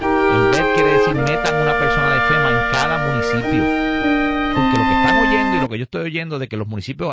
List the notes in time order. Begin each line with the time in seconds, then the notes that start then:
0.00 D#4 G4 A#4 G5
0.57 G#4 C5
1.13 A#3 A#4 D5 F5
3.40 D#4 D#5 G5
4.00 D4
4.53 C4 C5 A5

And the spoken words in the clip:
Embed quiere decir metan una persona de FEMA en cada municipio. Porque lo que están oyendo y lo que yo estoy oyendo de que los municipios,